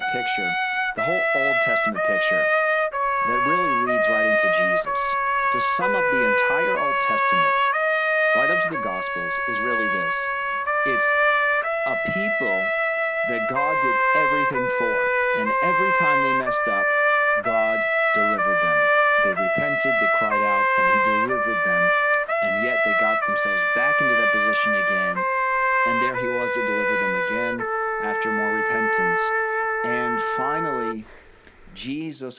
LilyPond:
\new Staff \with { instrumentName = "trumpet" } { \time 4/4 \tempo 4 = 62 fis''4 e''4 dis''4 cis''4 | dis''4 cis''4 b'4 cis''4 | dis''4 cis''2 d''4 | e''2 c''4 b'4 |
c''4 d''4 e''4 d''4 | e''4 c''4 d''4 e''4 | d''2 c''4 b'4~ | b'8 a'2.~ a'8 | }